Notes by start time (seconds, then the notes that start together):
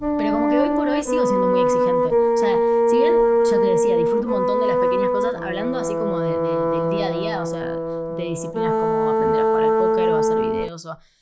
0.00 D4
1.04 B3
2.09 A#3
4.25 B3
5.34 E3
8.53 A3